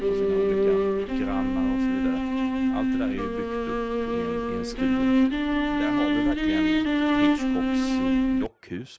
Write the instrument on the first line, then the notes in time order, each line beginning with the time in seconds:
viola
0.00 G3
1.07 C4
3.17 A#3
4.78 C4
5.31 D4
6.36 D#4
6.85 D4
7.37 C4